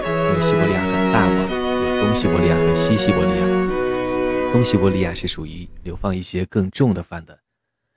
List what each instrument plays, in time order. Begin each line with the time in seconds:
0.00 cello E3, viola G#4, violin C#5 E5
0.40 violin B4
0.73 cello F#3, viola C#4, violin A#4
1.47 cello B3, viola B3, violin F#4 D#5
2.21 cello E3, violin G#4 C#5
2.94 cello F#3, viola A#3, violin F#4
3.68 cello B2, viola D#4, violin B4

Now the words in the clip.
因为西伯利亚很大嘛，有东西伯利亚和西西伯利亚。东西伯利亚是属于流放一些更重的犯的，